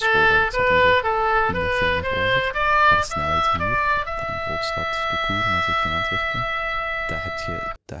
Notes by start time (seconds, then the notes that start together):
0.00 A4
0.53 B4
1.03 A4
1.53 B4
2.02 C5
2.54 D5
3.09 E5
3.59 D5
4.05 E5